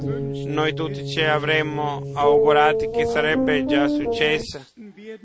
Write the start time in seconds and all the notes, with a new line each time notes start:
0.00 C#3
2.21 A3
2.93 A#3
3.33 C4
3.66 D4
4.04 A#3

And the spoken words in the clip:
Noi tutti ci avremmo augurati che sarebbe già successo,